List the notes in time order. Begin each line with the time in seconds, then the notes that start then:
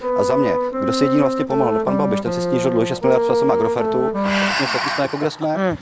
0.00 B3
0.71 C4
1.48 A3
1.84 G3
2.24 F3
3.00 A#3
3.77 A3
4.12 G3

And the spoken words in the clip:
A za mě, kdo si jediný vlastně pomohl? No, pan Babiš, ten si snížil dluhy 6 miliard svým Agrofertu, vlastně jsme jako kde jsme.